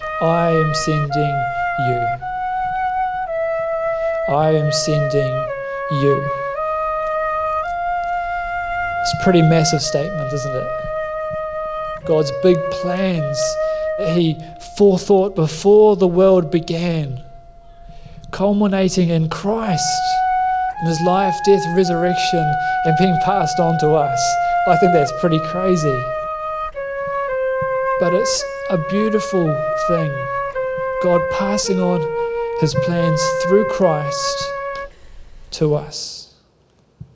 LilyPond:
\new Staff \with { instrumentName = "flute" } { \time 4/4 \tempo 4 = 55 dis''4 f''4 fis''4 e''4 | dis''4 cis''4 dis''4 f''4~ | f''4 dis''2 cis''4 | dis''4 f''2.~ |
f''2 fis''4 gis''4 | fis''2 f''4 dis''4~ | dis''8 cis''8 c''4 cis''4 dis''8 cis''8 | c''4 ais'4 c''4 cis''4 | }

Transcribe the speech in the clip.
I am sending you. I am sending you. It's a pretty massive statement, isn't it? God's big plans that He forethought before the world began, culminating in Christ in His life, death, resurrection, and being passed on to us. I think that's pretty crazy. But it's a beautiful thing. God passing on his plans through Christ to us.